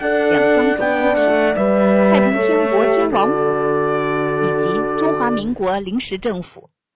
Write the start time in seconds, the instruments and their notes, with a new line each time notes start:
0.00 cello D4, horn A4 D5, trumpet F#5
0.78 cello B3, horn D4, trumpet G5
1.15 cello A3, trumpet F#5
1.55 cello G3, horn B4, trumpet E5
2.32 cello A3, horn A4 C#5
2.71 horn G4
3.08 cello D3, horn F#4 A4, trumpet D5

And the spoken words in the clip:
两江总督署、太平天国天王府以及中华民国临时政府、